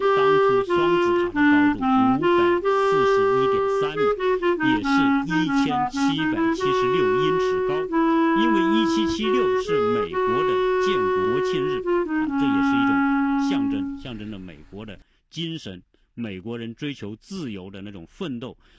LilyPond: \new Staff \with { instrumentName = "clarinet" } { \time 4/4 \tempo 4 = 137 g'4. f'4. d'4 | c'4 f'4 g'2~ | g'4 gis'8 fis'8 f'8 dis'8 cis'4 | dis'8 cis'8 b8 cis'8 dis'8 e'8 fis'4~ |
fis'2 e'2~ | e'4 fis'4 gis'4 fis'4~ | fis'2. f'8 dis'8 | cis'1 | }